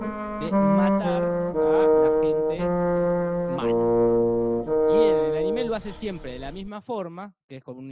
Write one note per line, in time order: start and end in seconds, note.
0.00 0.49 G#3
0.49 1.01 G3
1.02 1.52 F3
1.52 2.55 D#3
2.57 3.59 F3
3.59 4.62 A#2
4.65 5.68 D#3